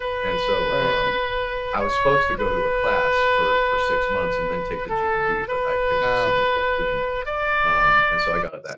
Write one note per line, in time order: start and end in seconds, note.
0.00 1.77 B4
1.79 2.38 C#5
2.38 4.88 B4
4.88 5.48 A4
5.48 7.25 B4
7.25 8.44 D5